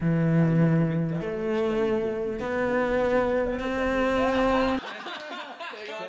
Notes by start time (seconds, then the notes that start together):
0.00 E3
1.20 A3
2.39 B3
3.59 C4